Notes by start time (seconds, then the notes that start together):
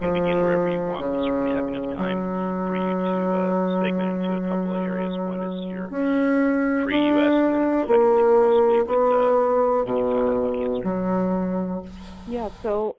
0.00 F3
0.98 C#3
1.97 F#3
5.90 C#4
6.90 D4
7.87 A#3
8.87 B3
9.85 B2
10.83 F#3